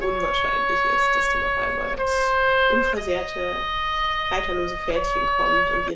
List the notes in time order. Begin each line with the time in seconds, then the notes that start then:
0.00 C#5
1.97 C5
2.96 D#5
4.94 C#5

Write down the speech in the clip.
unwahrscheinlich ist, dass dann auf einmal unversehrte, reiterlose Pferdchen kommt und ihr